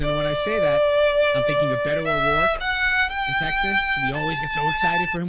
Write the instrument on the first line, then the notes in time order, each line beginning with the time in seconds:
violin
0.03 D5
2.05 E5
2.60 F#5
3.09 G5
4.13 A5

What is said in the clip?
And when I say that, I'm thinking of Beto O'Rourke in Texas. We always get so excited for him.